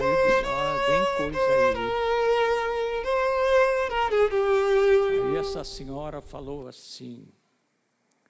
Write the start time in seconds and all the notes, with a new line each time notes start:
0.00 C5
0.43 C#5
1.33 C5
1.74 A#4
3.04 C5
3.89 A#4
4.10 G#4
4.30 G4